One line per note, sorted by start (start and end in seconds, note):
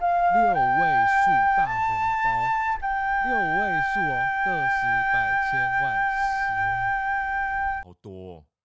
0.00 0.54 F5
0.54 1.65 G5
1.65 2.78 A5
2.81 7.83 G5